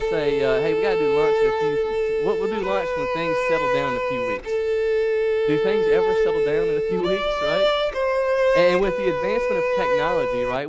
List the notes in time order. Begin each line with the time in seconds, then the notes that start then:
0.00 A4
2.62 B4
4.44 A4
7.03 D5
7.93 C5
8.82 B4